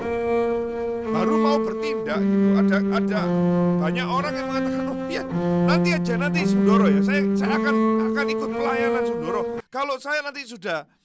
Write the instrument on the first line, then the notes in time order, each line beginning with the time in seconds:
double bass
0.00 A#3
1.05 A3
2.12 G3
3.16 F3
4.23 C4
5.31 F3
6.38 G3
7.46 A3
8.51 A#3